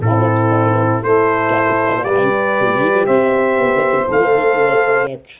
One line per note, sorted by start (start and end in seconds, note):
0.00 1.02 A2
0.00 1.03 C4
0.00 1.03 E4
0.00 1.03 A4
1.03 2.04 A3
1.03 2.01 E4
1.03 2.04 A4
1.03 2.04 C5
2.01 3.06 G3
2.01 4.04 G4
2.01 3.06 B4
2.01 3.05 D5
3.06 3.57 C4
3.06 5.07 C5
3.06 4.07 E5
3.57 4.08 B3
4.07 5.07 A3
4.07 5.07 A4
4.07 5.07 F5